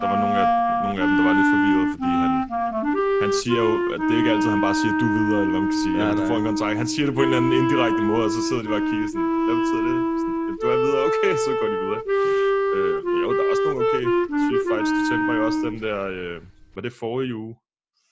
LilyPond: \new Staff \with { instrumentName = "clarinet" } { \time 4/4 \tempo 4 = 122 ais2 d'2 | c'4 ais8 a16 d'16 g'4 f'4 | dis'1~ | dis'2~ dis'8 e'4.~ |
e'4. dis'4 e'4.~ | e'4. a'2~ a'8~ | a'8 g'2 f'8 g'4 | a'8 f'8 d'8 g'16 f'16 dis'2 | }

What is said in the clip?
Der var nogle af, nogle af dem, der var lidt forvirret, fordi han, han siger jo, at det er ikke altid, han bare siger, du videre, eller hvad man kan sige, ja, du får en kontrakt. Han siger det på en eller anden indirekte måde, og så sidder de bare og kigger sådan, hvad betyder det? Sådan, "Jamen, du er videre, okay, så går de videre. Øh, men jo, der er også nogle okay syge fights. Du tændte mig jo også den der, øh, var det forrige uge?